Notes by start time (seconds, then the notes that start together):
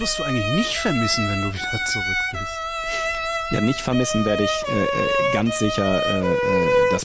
0.00 D#5
0.74 E5
1.56 F#5
2.33 E5
3.91 D#5
4.64 C#5
5.45 D#5
6.21 B4